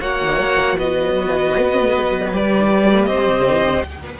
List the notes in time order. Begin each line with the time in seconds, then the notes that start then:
0.00 A#3 F#4 C#5 F#5
0.77 B3 B4 D#5
2.32 G3 G4 D5
3.05 C4 C5 D#5